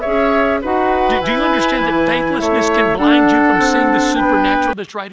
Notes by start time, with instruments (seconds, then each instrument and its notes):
0.00 bassoon C#4, clarinet G#4, oboe C#5, flute E5
0.61 bassoon D#4, clarinet F#4, oboe B4, flute F#5
1.21 bassoon E4, clarinet E4, flute G#5
1.80 bassoon E3
2.37 bassoon A3, oboe C#5, flute E5
2.97 clarinet D4, bassoon D4, oboe A4, flute F#5
3.58 bassoon C4
4.14 bassoon B3, oboe B4, flute G5